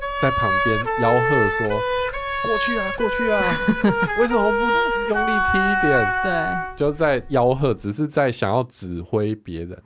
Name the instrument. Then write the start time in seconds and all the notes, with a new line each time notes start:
oboe
0.00 C#5
0.85 A4
1.68 B4
2.12 C#5
2.98 B4
3.86 A#4
4.06 G#4
4.29 A#4
5.13 F#4